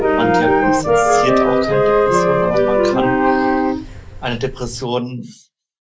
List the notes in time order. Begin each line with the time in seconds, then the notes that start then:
0.00 G3 D#4 A#4 D#5
0.20 F3 F5
0.40 G3 G5
0.61 D#3 C5
0.83 A#3 A#4 D5 F5
1.05 G#4
1.25 C4 G4 D#5
1.44 B4
1.66 G#3 G#4 C5
2.09 F3 D5
2.51 G3 G4 B4
2.75 F4
2.91 C4 G4 C5
2.98 D#4